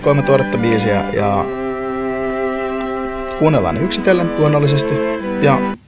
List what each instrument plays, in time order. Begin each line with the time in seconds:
0.00 cello G3, viola D4, violin B4 G5
0.58 violin F5
1.14 cello C3, viola C4, violin G4 E5
2.31 cello C4
3.44 cello G#3, viola B3, violin E4
4.02 violin D5
4.60 viola A3, cello A3, violin C5
5.19 cello G3, viola B3, violin B4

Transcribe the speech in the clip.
kolme tuoretta biisiä ja kuunnellaan ne yksitellen luonnollisesti ja